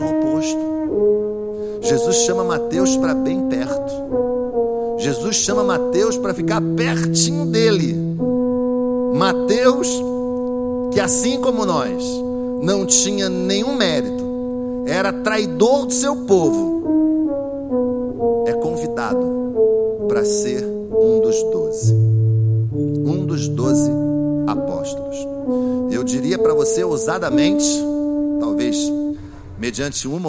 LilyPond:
\new Staff \with { instrumentName = "tuba" } { \time 4/4 \tempo 4 = 66 dis'4 gis4 ais4 c'4 | cis'8 b8 ais4 b4 e4~ | e4 b2.~ | b1~ |
b2 e'8 dis'8 cis'8 b8 | ais4 b8 a8 gis4 a4 | a,4 d4 d'4 cis'4 | b4 a4 d'2 | }